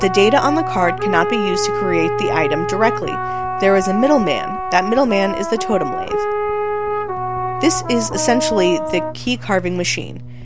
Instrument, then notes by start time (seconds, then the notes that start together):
trombone
0.00 F#4
0.98 G#4
3.02 F#4
5.08 E4
5.56 F#4
6.09 G#4
7.08 F#4
7.84 E4
8.14 D#4